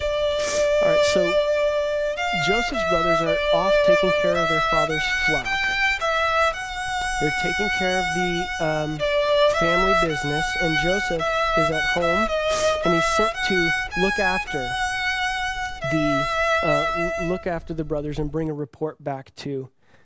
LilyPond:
\new Staff \with { instrumentName = "violin" } { \time 4/4 \tempo 4 = 110 d''1 | f''4 e''4 d''2 | e''4 fis''4 g''4 e''4 | fis''1~ |
fis''8 d''4 e''4 fis''4.~ | fis''8 e''4 fis''8 e''8 dis''4 e''8~ | e''8 fis''4 gis''4 fis''4.~ | fis''4 e''2. | }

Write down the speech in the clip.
All right, so Joseph's brothers are off taking care of their father's flock. They're taking care of the um, family business, and Joseph is at home, and he's sent to look after the uh, look after the brothers and bring a report back to